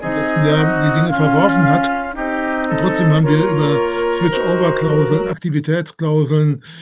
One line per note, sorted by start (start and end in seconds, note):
0.00 1.08 C4
0.00 1.08 D#4
0.00 0.54 G#4
0.00 1.06 D#5
0.55 1.09 F#4
1.06 2.13 C#4
1.06 2.16 C#4
1.06 2.15 F4
1.06 2.13 F5
2.13 3.21 C4
2.13 3.20 D#4
2.13 2.68 G4
2.13 3.22 D#5
2.68 3.22 A4
3.21 4.29 A#3
3.21 4.30 F4
3.21 5.33 A#4
3.21 4.29 C#5
4.30 4.84 D#3
4.30 5.33 F#4
4.30 4.81 C5
4.81 5.08 F3
4.81 5.33 A#4
5.08 5.33 F#3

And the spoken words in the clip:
Im letzten Jahr die Dinge verworfen hat. Trotzdem haben wir über Switch-Over-Klauseln, Aktivitätsklauseln,